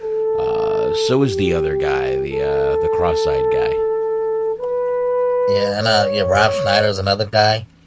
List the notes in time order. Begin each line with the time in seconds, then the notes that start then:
0.00 A4
1.17 G4
2.30 A4
4.58 B4
5.77 C#5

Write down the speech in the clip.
Uh, so is the other guy, the uh, the cross-eyed guy. Yeah, and uh, yeah, Rob Schneider's another guy.